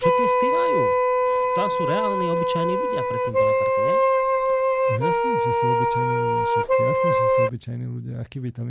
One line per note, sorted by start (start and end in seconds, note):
0.01 3.33 B4
3.33 4.98 C5
4.98 6.65 A#4
6.68 7.49 C5